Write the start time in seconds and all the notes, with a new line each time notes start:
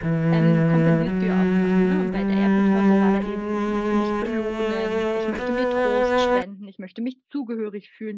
0.02 E3
1.05 F#3
2.14 G3
3.21 G#3
4.26 A3
5.38 B3